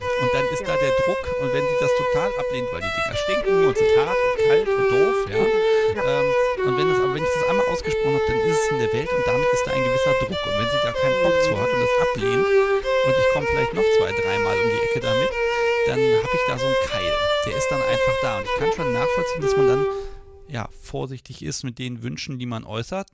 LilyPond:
\new Staff \with { instrumentName = "violin" } { \time 4/4 \tempo 4 = 96 b'4 c''4 b'2~ | b'8 e''8 d''8 g'8 a'8 b'8 a'8 g'8~ | g'8 a'4 b'4 fis'4 b'8~ | b'8 a'2 b'4 c''8~ |
c''8 d''4 c''4 b'4 g'8~ | g'8 c''4 ais'8 a'8 ais'4. | c''8 ais'4 a'8 b'8 c''8 d''4 | c''4. b'16 a'16 b'4 g'4 | }